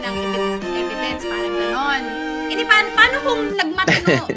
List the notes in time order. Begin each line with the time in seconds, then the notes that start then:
0.00 G3 G4 D5 A#5
0.59 C4 F4 D#5 A5
0.93 D#4
1.19 A#3 F4 D5 A#5
1.52 G#5
1.76 D#4 A#4 G5
2.95 D4
3.07 D4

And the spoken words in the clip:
ng evid- evidence, parang ganon. Hindi, pa- paano kung nagmatino